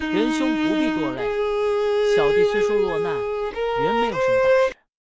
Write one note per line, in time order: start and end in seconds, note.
0.00 1.17 D#4
1.17 3.52 G#4
3.54 4.12 A#4
4.12 4.71 C5